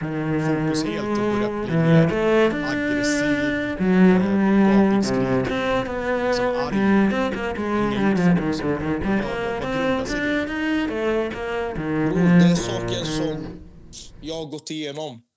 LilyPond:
\new Staff \with { instrumentName = "cello" } { \time 4/4 \tempo 4 = 143 dis2 gis2 | e4 a4 d'2~ | d'4 fis4 g2 | c4 c'4 b2 |
g4 c'8 ais8 gis4 g8 f8 | dis8 d8 dis8 g8 ais4 c'4 | d'4 dis'4 a4 ais4 | dis4 f4 ais,4 dis4 | }